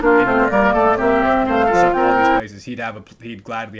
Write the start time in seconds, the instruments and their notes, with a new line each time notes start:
0.00 bassoon A#3, clarinet D4, oboe F4, flute A#4
0.25 bassoon A3, clarinet C4, flute C5
0.48 bassoon G3, clarinet A#3, oboe A#4, flute D5
0.73 bassoon A3, oboe A4
0.96 bassoon A#3, clarinet C4, oboe G4, flute E5
1.23 bassoon C4
1.46 bassoon A3, oboe C5, flute F5
1.65 clarinet F4, oboe A4
1.72 bassoon F3
1.93 bassoon C4, oboe A#4, flute G5
2.18 clarinet E4